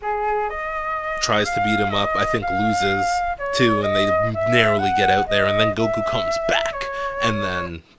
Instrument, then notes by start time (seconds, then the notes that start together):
flute
0.02 G#4
0.49 D#5
1.44 F5
1.90 D#5
2.41 F5
3.38 C#5
3.82 D#5
4.34 E5
4.78 F#5
5.26 D#5
5.76 E5
6.72 C#5